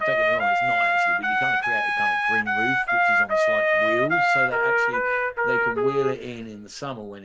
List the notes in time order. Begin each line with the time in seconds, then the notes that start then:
0.00 D#5
0.39 F5
1.22 F#5
1.62 G#5
2.45 F#5
2.87 F5
3.29 D#5
4.09 F5
4.51 A#4
4.92 B4
5.37 A#4
5.76 G#4